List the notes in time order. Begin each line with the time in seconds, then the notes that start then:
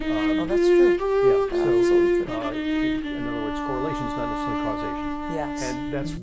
0.00 D#4
0.49 F4
0.98 G4
1.50 F4
2.28 D#4
2.42 D4
2.51 D#4
3.03 D4